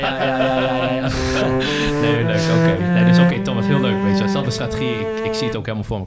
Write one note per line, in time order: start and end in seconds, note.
0.01 1.12 C4
1.13 1.65 C3
1.65 2.20 D3
2.22 2.77 E3
2.78 3.33 F3
3.33 4.44 G3
4.44 5.55 A3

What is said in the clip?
ja, ja, ja, ja, ja, ja. Nee, leuk. Oké. Nee, dus oké, Thomas, heel leuk. Weet je, dezelfde strategie. Ik, ik zie het ook helemaal voor me.